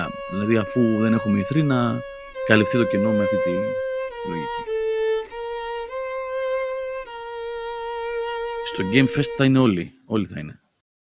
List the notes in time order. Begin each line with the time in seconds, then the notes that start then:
0.00 C#5
2.34 C5
4.10 A#4
4.66 A4
5.30 A#4
5.88 C5
7.05 A#4